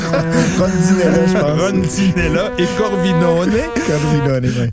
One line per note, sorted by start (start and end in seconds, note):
0.00 0.48 E3
0.49 1.42 F#3
1.42 2.39 B2
2.40 3.37 B3
3.37 4.31 A#3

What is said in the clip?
Rondinella, je pense. Rondinella et Corvinone. Corvinone, ouais.